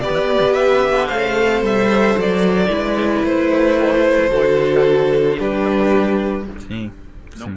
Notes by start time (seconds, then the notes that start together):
0.00 B3 G4 B4 D5
0.53 E5
1.06 A3 A4 C5 F5
1.61 G3 E5
2.17 F#3 D5
2.69 G#3 E4 B4
3.24 A3 C5
4.29 D3 F#4 A4
5.38 G3 D4 G4 B4